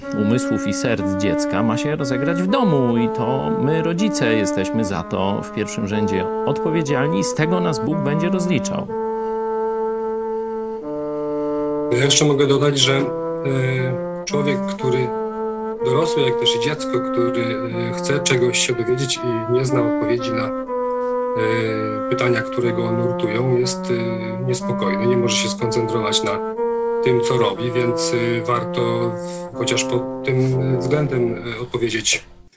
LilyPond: \new Staff \with { instrumentName = "bassoon" } { \time 4/4 \tempo 4 = 61 cis'4 d'4 cis'8 b8 a4 | d'4 gis4 a4 b8 a8 | g4 a2 d4~ | d4 e4 f8 g8 a4 |
ais4 c'4 f4 f'8 e'8 | d'8 c'8 b4 c'4 f4 | fis4 g4 a4 ais4 | e4 f4 c4 f,4 | }